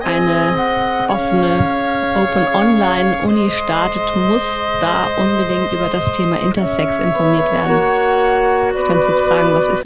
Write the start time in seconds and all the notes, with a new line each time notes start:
0.00 C4 G#4 D#5 G#5
0.56 F#5
1.09 C#4 C#5 F5
2.20 C#3
3.27 G#3 C5 D#5
6.55 C#4 C#5 E5
7.12 B3
7.61 A#3 F#4 F#5
8.72 B3 B4 D5